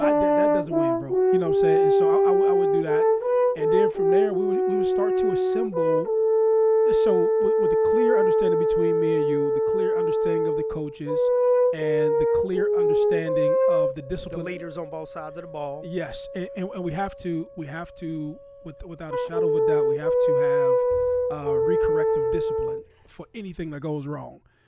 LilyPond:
\new Staff \with { instrumentName = "horn" } { \time 4/4 \tempo 4 = 84 d'4 e'8 fis'8 g'2 | a'8 b'8 a'8 g'8 fis'2 | b'8 a'2.~ a'8~ | a'2.~ a'8 b'8~ |
b'8 ais'4 gis'4 c''4 cis''8~ | cis''1~ | cis''2~ cis''8. b'16 a'4 | b'2 a'2 | }